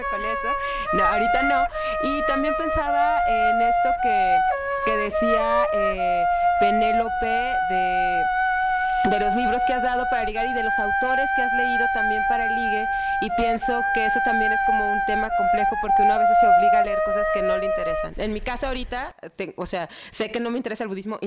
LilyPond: \new Staff \with { instrumentName = "flute" } { \time 4/4 \tempo 4 = 106 cis''4. dis''8 f''4 dis''4~ | dis''4 f''2 fis''4 | cis''4 dis''8 d''8 dis''8 f''4.~ | f''8 fis''2.~ fis''8~ |
fis''2~ fis''16 g''4.~ g''16~ | g''2.~ g''8 f''8 | g''2. f''8 g''16 gis''16 | g''8 f''4~ f''16 dis''2~ dis''16 | }